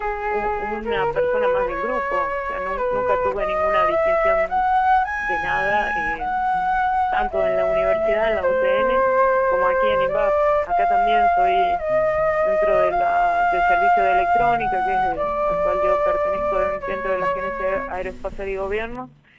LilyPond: \new Staff \with { instrumentName = "flute" } { \time 4/4 \tempo 4 = 107 gis'4. ais'8 b'4 cis''4~ | cis''4 b'4 dis''4 e''4 | fis''4 gis''2 fis''4~ | fis''4 e''2 c''4~ |
c''2 d''4 f''4~ | f''4 dis''2 f''4~ | f''2 fis''4 d''4~ | d''2 cis''2 | }